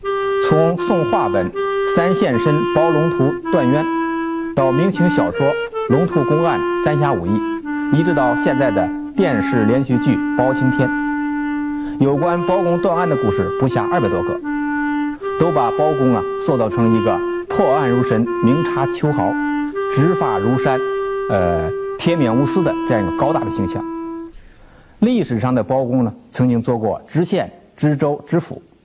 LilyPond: \new Staff \with { instrumentName = "clarinet" } { \time 4/4 \tempo 4 = 79 g'4 f'4 g'4 f'4~ | f'8 e'4. f'8 d'8 ais'8 a'16 g'16 | f'4. e'8 d'2 | cis'4 d'2. |
f'4 g'4 f'4 d'4 | g'2 f'4 g'4 | f'4 d'4 g'2~ | g'4 e'2. | }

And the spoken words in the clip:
从宋话本《三现身包龙图断冤》，到明清小说《龙图公案三侠五义》，一直到现在的电视连续剧《包青天》，有关包公断案的故事不下二百多个，都把包公啊塑造成一个破案如神、明察秋毫、执法如山，呃，铁面无私的这样一个高大的形象。历史上的包公呢，曾经做过知县、知州、知府，